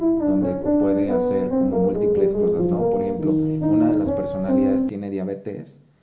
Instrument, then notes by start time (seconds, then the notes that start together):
tuba
0.00 E4
0.20 D4
0.42 C#4
0.65 D4
1.08 B3
1.50 C4
1.72 A#3
1.93 G#3
2.15 G3
2.33 G#3
2.58 F3
2.78 A#3
3.19 D#3
3.61 D#4
4.05 C#4
4.47 C4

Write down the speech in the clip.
donde puede hacer como múltiples cosas, ¿no? Por ejemplo, una de las personalidades tiene diabetes